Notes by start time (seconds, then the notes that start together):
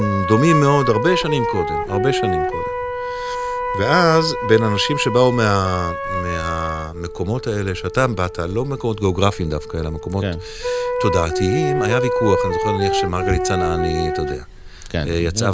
0.00 C#5
0.92 B4
1.25 A#4
1.53 G#4
1.87 F#4
2.50 B4
5.62 C#5
6.87 A4
10.61 B4
11.26 F#4
11.88 B4
12.49 A4
12.78 G4
13.14 F#4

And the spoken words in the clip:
דומים מאוד הרבה שנים קודם, הרבה שנים קודם. ואז בין אנשים שבאו מה, מהמקומות האלה שאתה באת, לא מקומות גיאוגרפיים דווקא, אלא מקומות כן. תודעתיים, היה ויכוח, אני זוכר נניח שמרגלית צנעני, אתה יודע. כן. אה, יצאה